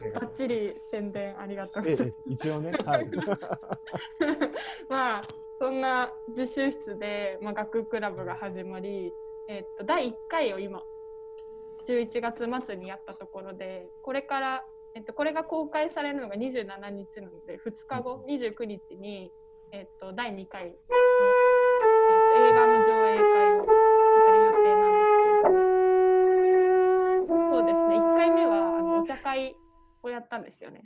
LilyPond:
\new Staff \with { instrumentName = "horn" } { \time 4/4 \tempo 4 = 66 a'1~ | a'1~ | a'1~ | a'1~ |
a'1~ | a'2. b'4 | a'4. gis'8 a'4 gis'4 | fis'2 e'2 | }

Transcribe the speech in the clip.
バッチリ宣伝ありがとうごえざいますえ。一応ね、はい。まあそんな自習室で、まあ、学クラブが始まり、えっと第1回を今 11月末にやったところでこれから、えっと、これが公開されるのが27日なので2日後29日に、えっと、第2回 の、えっと、映画の上映会をやる予定なんですけどそうですね。1回目はあのお茶会 をやったんですよね。